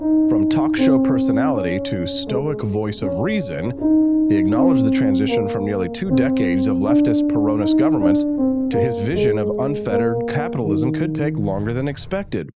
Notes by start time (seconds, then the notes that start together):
0.00 D#4
0.78 C4
1.52 C#4
2.27 G#3
3.01 C#4
3.80 D#4
4.56 C4
5.28 A#3
6.09 C4
6.86 D4
7.59 D#4
8.00 D4
8.38 C4
8.72 A#3
9.14 G#3
9.89 A#3
10.62 D#3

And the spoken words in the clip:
from talk show personality to stoic voice of reason he acknowledged the transition from nearly two decades of leftist Peronist governments to his vision of unfettered capitalism could take longer than expected.